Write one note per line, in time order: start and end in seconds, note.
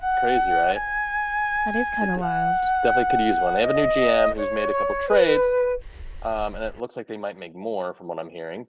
0.00 0.72 F#5
0.73 2.18 G#5
2.20 3.61 F#5
3.61 4.33 D#5
4.36 5.08 C#5
5.08 5.80 B4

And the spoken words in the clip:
Crazy, right? That is kind of wild. definitely could use one. They have a new GM who's made a couple trades, um, and it looks like they might make more from what I'm hearing.